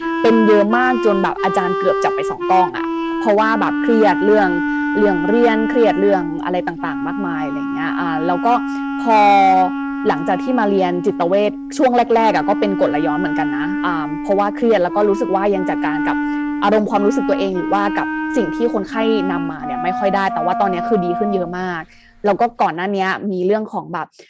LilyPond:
\new Staff \with { instrumentName = "clarinet" } { \time 4/4 \tempo 4 = 89 e'4 f'4 g'4. f'8 | e'4 d'2.~ | d'2 cis'2~ | cis'1~ |
cis'2 d'2~ | d'2 e'4 d'4~ | d'4 cis'4 dis'2 | cis'4 b4 ais2 | }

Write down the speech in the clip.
เป็นเยอะมากจนแบบอาจารย์เกือบจับไปสองกล้องอะเพราะว่าแบบเครียดเรื่องเรื่องเรียนเครียดเรื่องอะไรต่างๆ มากมายอะไรเงี้ย อ่า แล้วก็พอหลังจากที่มาเรียนจิตเวชช่วงแรกๆอะก็เป็นกดไหลย้อนเหมือนกันนะอ่าเพราะว่าเครียดแล้วก็รู้สึกว่ายังจัดการกับอารมณ์ความรู้สึกตัวเองหรือว่ากับสิ่งที่คนไข้นำมาเนี่ยไม่ค่อยได้แต่ว่าตอนนี้คือดีขึ้นเยอะมากแล้วก็ก่อนหน้านี้มีเรื่องของแบบ